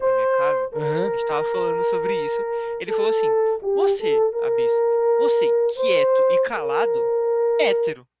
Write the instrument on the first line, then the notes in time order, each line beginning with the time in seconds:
horn
0.00 C5
0.72 A#4
2.87 A4
3.62 G4
4.00 A4
4.32 A#4
5.76 C5
6.53 A#4